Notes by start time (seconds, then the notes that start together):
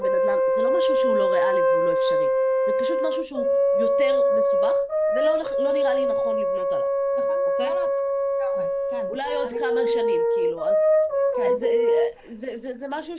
0.00 C5
3.33 C#5
4.89 D#5
5.43 C#5
9.24 B4
9.51 A#4
10.57 D#5
11.10 C#5
11.33 B4
11.61 A#4